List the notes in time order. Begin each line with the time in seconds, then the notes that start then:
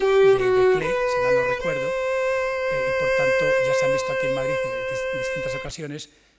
0.00 G4
0.39 F#4
0.82 B4
1.60 C5